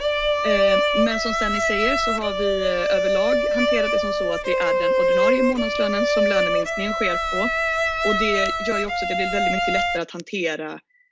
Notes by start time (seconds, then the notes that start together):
0.00 D5
1.09 E5
2.21 D5
4.43 C5
5.57 D5
6.65 E5
8.88 F5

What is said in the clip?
Eh, men som Senni säger så har vi eh, överlag hanterat det som så att det är den ordinarie månadslönen som löneminskningen sker på. Och det gör ju också att det blir väldigt mycket lättare att hantera